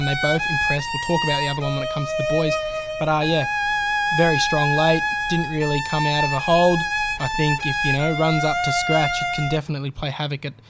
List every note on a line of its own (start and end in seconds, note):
0.00 0.39 F#5
0.39 0.78 G#5
0.78 1.58 A#5
1.61 3.20 D#5
3.20 5.60 G#5
5.60 6.39 A5
6.39 7.19 G#5
7.19 7.59 A5
7.60 7.99 G#5
7.99 9.59 F5